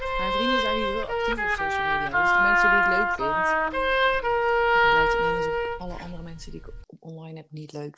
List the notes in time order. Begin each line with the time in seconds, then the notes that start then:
0.00 C5
1.08 A#4
1.37 G#4
1.57 G4
2.12 F4
3.18 D#4
3.72 C5
4.22 A#4